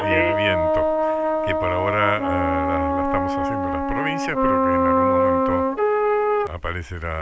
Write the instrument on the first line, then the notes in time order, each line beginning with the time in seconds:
trombone
0.00 D#4
2.16 C#4
4.32 C4
5.77 G#4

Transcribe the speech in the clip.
y el Viento, que por ahora eh, la, estamos haciendo en las provincias, pero que en algún momento aparecerá.